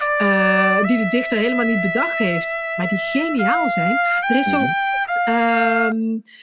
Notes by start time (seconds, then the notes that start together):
0.00 D5
0.84 E5
3.38 F5
4.22 G5
5.07 F5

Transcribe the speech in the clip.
uh, die de dichter helemaal niet bedacht heeft, maar die geniaal zijn. Er is zo'n Um,